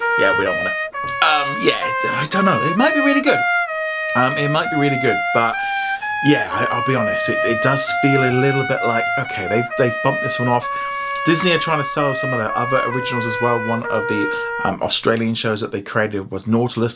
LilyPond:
\new Staff \with { instrumentName = "trumpet" } { \time 4/4 \tempo 4 = 130 ais'4 dis''4 cis''2 | c''4 cis''4 dis''4 f''4 | dis''2 f''2 | g''4 gis''4 cis''4 dis''4~ |
dis''4 f''4 fis''4 f''4 | fis''8 f''8 dis''2 cis''4~ | cis''2 dis''4 cis''4 | b'2 ais'2 | }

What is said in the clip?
yeah, we don't want it. Um, yeah, I don't know. It might be really good. Um, it might be really good, but yeah, I, will be honest, it, it does feel a little bit like okay, they've they've bumped this one off. Disney are trying to sell some of their other originals as well. One of the um, Australian shows that they created was Nautilus.